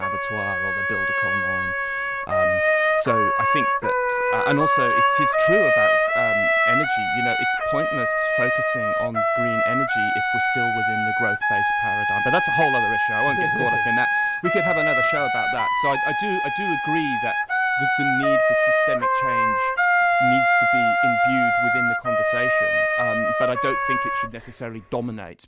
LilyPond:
\new Staff \with { instrumentName = "trumpet" } { \time 4/4 \tempo 4 = 79 cis''2. dis''4 | cis''4 b'4 cis''4 dis''4 | e''4 fis''4 dis''2 | e''4 fis''2 gis''4~ |
gis''2. e''4 | fis''8 b''8 gis''2 fis''4 | dis''4 c''4 f''2~ | f''4 dis''2 cis''4 | }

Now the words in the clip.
abattoir or they'll build a coal mine. Um, so, I think that, uh, and also it is true about um, energy. You know, it's pointless focusing on green energy if we're still within the growth based paradigm. But that's a whole other issue. I won't get caught up in that. We could have another show about that. So, I, I do, I do agree that the, the need for systemic change needs to be imbued within the conversation. Um, but I don't think it should necessarily dominate